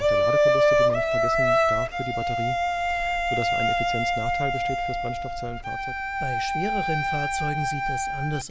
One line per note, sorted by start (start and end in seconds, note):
0.00 0.94 D5
0.94 1.87 E5
1.90 5.62 F5
5.62 8.42 G5